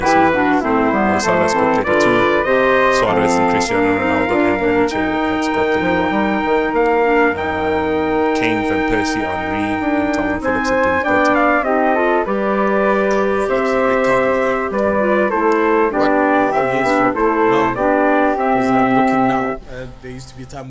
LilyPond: <<
  \new Staff \with { instrumentName = "trumpet" } { \time 4/4 \tempo 4 = 98 b'4 c''2 d''4 | dis''4 f''2. | g''2. f''4 | g''1~ |
g''4 gis''4 g''8 f''8 dis''4 | d''2 e''2 | d''4 c''4 d''4 e''4 | c''4 d''4 e''2 | }
  \new Staff \with { instrumentName = "flute" } { \time 4/4 g'8 fis'8 e'4 a'4 b'4 | c''4 a'4 ais'2~ | ais'1~ | ais'1~ |
ais'4 c''4 d''4 g'8 a'8 | b'2 c''2 | b'4 a'4 g'2 | a'4 g'2. | }
  \new Staff \with { instrumentName = "clarinet" } { \time 4/4 e'8 d'8 c'8 b8 a8 c'8 f'4 | g'4 c'4 d'8 dis'8 f'8 d'8 | dis'2.~ dis'8 d'8 | dis'1~ |
dis'2 d'4 dis'8 f'8 | g'1~ | g'8 f'8 e'4 d'4 c'8 d'8 | e'4 d'4 c'2 | }
  \new Staff \with { instrumentName = "bassoon" } { \time 4/4 e4 a8 g8 f8 e8 d4 | c4 f4 ais8 c'8 d'8 ais8 | dis'4 dis8 f8 g8 dis8 ais4 | dis2. dis'4 |
d'4 c'4 b4 c'4 | g2 c'2 | g4 a4 b4 c'8 b8 | a4 b4 c'2 | }
>>